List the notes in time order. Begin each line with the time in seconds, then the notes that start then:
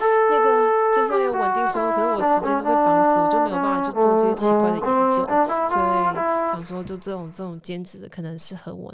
0.00 A4
1.10 G4
1.32 F#4
1.75 E4
2.20 D4
2.43 C#4
2.63 D4
3.50 C#4
3.93 A3
4.37 G#3
4.84 C4
5.28 D4
5.48 E4
5.70 F4
6.15 E4